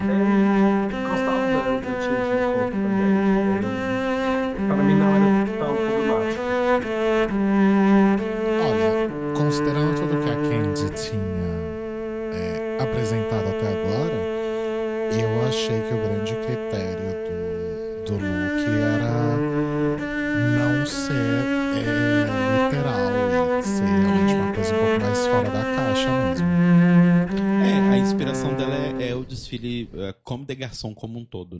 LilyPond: \new Staff \with { instrumentName = "cello" } { \time 4/4 \tempo 4 = 66 g4 c'4 b4 g4 | c'4 g4 a4 b8 a8 | g4 a4 d2 | a1~ |
a1 | d'4 d4 d'4 cis'4 | d'8 c'8 b4 g4 a8 b8 | c'4 f4 g4 c4 | }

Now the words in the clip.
eu gostava da, da tinta no corpo também. Eu, para mim não era tão problemático. Olha, considerando tudo que a Candy tinha é, apresentado até agora, eu achei que o grande critério do, do look era não ser é, literal e ser realmente Uhum. uma coisa um pouco mais fora da caixa mesmo. É, a inspiração dela é, é o desfile é, Comme des Garçons como um todo,